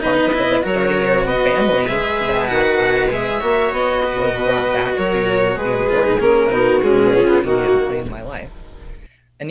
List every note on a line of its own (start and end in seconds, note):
0.00 0.64 B3
0.00 0.31 D#4
0.00 0.64 B4
0.00 0.63 D#5
0.33 0.61 E4
0.61 1.24 F#3
0.61 1.85 F#4
0.61 1.25 A#4
0.61 1.26 C#5
1.24 1.86 B3
1.24 3.39 B4
1.24 1.87 D#5
1.87 2.50 G#3
1.87 2.47 G#4
1.87 2.46 E5
2.46 3.11 D#3
2.46 3.08 F#4
2.46 3.08 F#5
3.10 3.42 G#3
3.10 3.40 G#4
3.10 3.73 E5
3.39 3.72 A#3
3.39 5.88 F#4
3.39 4.01 C#5
3.72 4.34 B3
3.72 4.97 D#5
4.05 4.20 B4
4.21 4.35 A#4
4.34 4.95 B2
4.34 4.97 B4
4.97 5.56 F#3
4.97 5.55 A#4
4.97 5.58 C#5
5.55 6.17 G#3
5.55 6.48 G#4
5.55 6.20 B4
5.88 6.03 F4
6.03 6.18 D#4
6.19 6.51 A#3
6.19 6.49 C#4
6.19 6.82 A#4
6.49 6.81 B3
6.49 6.80 D#4
6.49 7.13 F#4
6.82 7.13 G#3
6.82 7.44 C#4
6.82 7.44 G#4
7.13 7.27 C#4
7.13 7.45 F4
7.27 7.43 B3
7.43 8.06 D#3
7.43 8.05 A#3
7.43 8.06 F#4